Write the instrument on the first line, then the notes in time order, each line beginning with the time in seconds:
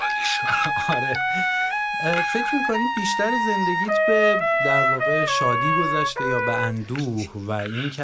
trumpet
0.00 G#5
1.15 F#5
1.70 G#5
2.73 A#5
3.88 D#5
4.40 E5
4.99 D#5
5.27 C#5
6.16 B4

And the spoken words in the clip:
آره. فکر می‌کنی بیشتر زندگیت به در واقع شادی گذشته یا به اندوه و این که